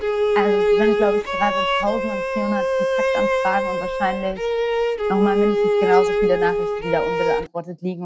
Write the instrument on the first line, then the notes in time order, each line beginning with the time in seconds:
violin
0.00 G#4
1.25 C#5
1.85 C5
4.36 A#4
4.97 G#4
6.81 A#4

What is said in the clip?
Also es sind, glaube ich, gerade 1400 Kontaktanfragen und wahrscheinlich noch mal mindestens genauso viele Nachrichten, die da unbeantwortet liegen.